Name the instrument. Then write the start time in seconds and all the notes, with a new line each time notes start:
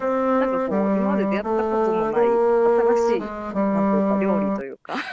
bassoon
0.00 C4
0.70 G3
1.43 A3
2.13 A#3
3.18 G#3
3.53 G3